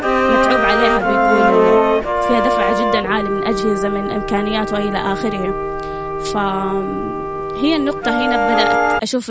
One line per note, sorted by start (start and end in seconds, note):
0.00 0.51 C4
0.00 1.01 G4
0.00 1.00 D#5
0.00 1.00 G5
0.51 1.01 A#3
1.00 2.01 A3
1.00 2.03 C4
1.00 1.50 F5
1.00 1.52 F5
1.52 2.00 A4
1.52 2.02 D#5
2.00 3.04 A#3
2.00 3.03 F4
2.00 8.50 A#4
2.00 3.02 D5
3.02 8.02 D#3
3.02 8.04 G4
3.02 8.01 D#5
8.01 8.99 A#3
8.01 8.99 D4
8.01 8.99 F5
8.50 8.99 G#4